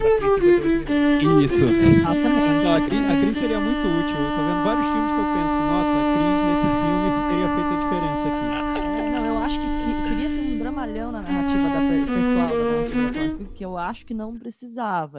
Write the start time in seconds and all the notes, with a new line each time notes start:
0.00 A4
0.21 G4
0.40 F4
0.62 E4
0.87 D4
1.23 G4
1.49 F4
1.67 E4
2.06 D4
2.91 C#4
3.34 D4
11.27 C#4
12.07 B3
12.49 A#3
12.92 B3
13.14 D#4